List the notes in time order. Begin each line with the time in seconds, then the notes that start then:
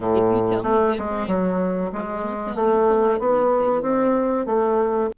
0.00 A2
0.63 A3
0.98 G#3
1.27 F#3
1.92 G#3
2.55 A3
3.19 B3
3.82 C4
4.46 A3